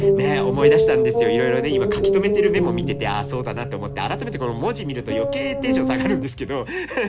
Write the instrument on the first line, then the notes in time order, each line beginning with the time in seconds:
tuba
0.00 G3
0.59 A3
1.13 A#3
1.70 G3
1.82 G#3
2.00 G3
2.26 G#3
2.56 F3
2.82 C#3
5.08 C#4
5.65 C4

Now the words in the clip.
ね、思い出したんですよ。いろいろね、今書き留めてるメモ見てて、ああ、そうだなって思って、改めてこの文字見ると余計テンション下がるんですけど、